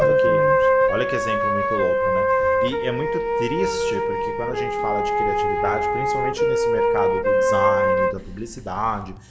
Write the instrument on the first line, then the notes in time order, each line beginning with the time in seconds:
flute
0.00 C5
0.88 C#5
1.78 C5
2.71 A#4
4.52 G#4
6.36 A#4
7.24 C5